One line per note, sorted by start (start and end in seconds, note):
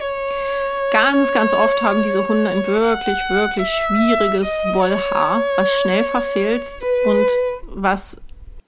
0.00 2.80 C#5
2.81 3.58 F#5
3.58 4.38 E5
4.41 4.80 D#5
4.80 6.80 C#5
6.80 7.60 B4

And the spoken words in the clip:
Ganz, ganz oft haben diese Hunde ein wirklich, wirklich schwieriges Wollhaar, was schnell verfilzt und was